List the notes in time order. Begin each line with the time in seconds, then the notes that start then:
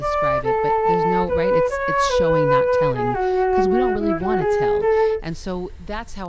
0.00 D5
0.43 A4
1.27 B4
1.69 C#5
2.09 B4
2.93 G#4
3.14 F#4
3.98 E4
4.21 F#4
4.40 G#4
4.81 A4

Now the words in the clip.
describe it but there's no right it's it's showing not telling because we don't really want to tell. And so that's how